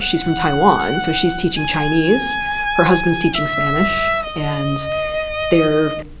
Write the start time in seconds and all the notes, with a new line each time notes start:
0.00 F#5
1.55 G#5
3.33 E5
4.22 D#5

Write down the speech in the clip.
She's from Taiwan, so she's teaching Chinese. Her husband's teaching Spanish, and they're